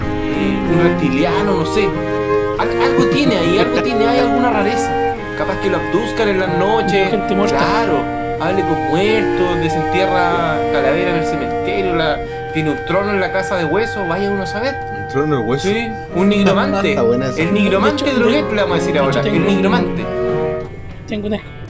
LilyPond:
<<
  \new Staff \with { instrumentName = "flute" } { \time 4/4 \tempo 4 = 93 gis'2 ais'4 c''4 | cis''4 dis''4 f''4 g''4 | gis''2 g''4 f''4~ | f''4 g''4 gis''4 g''4 |
f''2. g''4~ | g''1~ | g''4 dis''2 c''4~ | c''4 cis''4 ais'4 dis''4 | }
  \new Staff \with { instrumentName = "viola" } { \time 4/4 dis'4 f'8 gis'4 g'8 gis'4 | ais'4 gis'2 ais'4 | c''2 ais'2~ | ais'1~ |
ais'1~ | ais'1~ | ais'2. gis'4~ | gis'2. fis'4 | }
  \new Staff \with { instrumentName = "viola" } { \time 4/4 c'2 dis'2 | f'4 dis'4 cis'2 | dis'2. d'4~ | d'4 dis'4 f'4 dis'4 |
d'2. dis'4~ | dis'1~ | dis'1~ | dis'4 cis'2 ais4 | }
  \new Staff \with { instrumentName = "double bass" } { \time 4/4 gis8 g8 f4 dis4 gis4 | ais4 c'4 cis'4 ais4 | gis2 dis4 ais4~ | ais4 dis'4 d'4 dis'4 |
ais2. dis4~ | dis1~ | dis4 g2 gis4~ | gis8 fis8 f8 cis8 fis8 f8 fis8 dis8 | }
>>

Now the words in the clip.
eh, un reptiliano, no sé. Al- algo tiene ahí, algo tiene, hay alguna rareza. Capaz que lo abduzcan en las noches. Gente muerta. Claro, hable con muertos, desentierra calavera en el cementerio, la, tiene un trono en la casa de hueso, vaya uno a saber. Un trono de hueso. Sí, un nigromante. Está buena esa. el nigromante De hecho- droguet le vamos a decir de hecho ahora. tengo El un- nigromante. Tengo una,